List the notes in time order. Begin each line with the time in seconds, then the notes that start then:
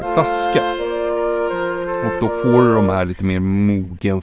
0.00 A3 F4 C5 F5
0.77 A#3 D5
1.16 A#4
1.48 F3 C5
1.86 A4
2.22 A#3 A#4 D5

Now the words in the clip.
i flaska. Och då får du de här lite mer mogen